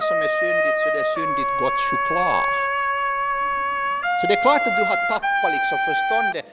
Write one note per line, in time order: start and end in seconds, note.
0.00 1.15 D#5
1.15 4.02 C#5
4.02 5.18 F5
5.22 6.33 G5